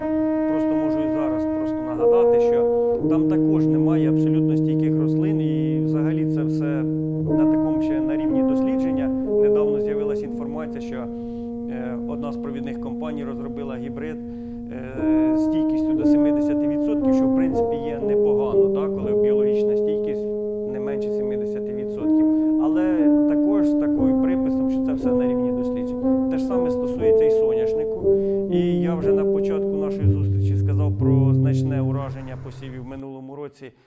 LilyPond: \new Staff \with { instrumentName = "tuba" } { \time 4/4 \tempo 4 = 60 dis'2 ais4 dis4~ | dis2.~ dis16 dis'8.~ | dis'16 c'4 gis4 ais4.~ ais16~ | ais2. dis'4 |
d'4 c'8 ais8 gis8 g8 gis4~ | gis2 dis'4 d'4 | c'4 b4 c'8 b8 a4 | g8 f8 g4 g,4 c4 | }